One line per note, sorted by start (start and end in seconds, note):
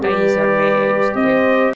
0.00 1.14 G3
0.00 1.73 G4
0.00 1.17 B4
0.00 1.15 D5
1.14 1.72 C4
1.14 1.73 C5
1.14 1.73 D#5